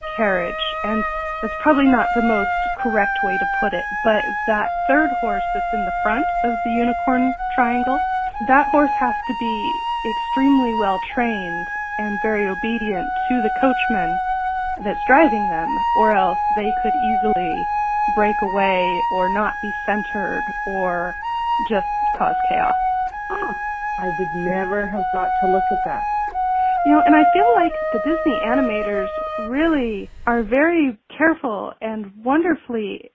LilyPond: \new Staff \with { instrumentName = "flute" } { \time 4/4 \tempo 4 = 65 dis''2 f''4 g''4 | gis''4 f''2. | fis''4 gis''4 ais''2 | gis''2 fis''2 |
gis''4 ais''8 gis''8 fis''4 gis''4 | ais''4 gis''2 ais''8 gis''8 | fis''4 gis''2 fis''4 | gis''8 fis''8 f''4 dis''2 | }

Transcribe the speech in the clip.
carriage and that's probably not the most correct way to put it, but that third horse that's in the front of the unicorn triangle, that horse has to be extremely well trained and very obedient to the coachman that's driving them, or else they could easily break away or not be centered or just cause chaos. Oh, I would never have thought to look at that. You know, and I feel like the Disney animators really are very careful and wonderfully